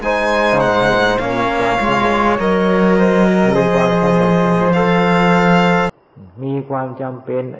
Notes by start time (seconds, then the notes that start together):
0.00 G#3 D#4 C5 G#5
0.60 F#5
1.18 A#3 C#4 C#5 F5
1.79 G#3 F4
2.38 F#3 A#4 D#5
2.98 C5
3.25 A#4
3.54 F3 G#4 C5
4.72 A4 F5